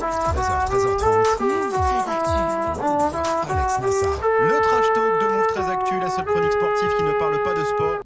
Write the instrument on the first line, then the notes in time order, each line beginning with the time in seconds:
trombone
0.00 E4
0.36 F#4
0.69 G4
1.01 A4
1.39 G4
1.72 F#4
2.06 E4
2.80 D4
3.12 E4
3.48 F#4
3.82 G4
4.21 A4
5.56 F#4
6.26 G#4